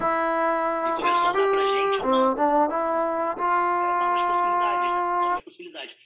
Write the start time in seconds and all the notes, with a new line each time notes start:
0.00 E4
1.02 F4
1.33 G4
2.02 C4
2.36 D4
2.69 E4
3.37 F4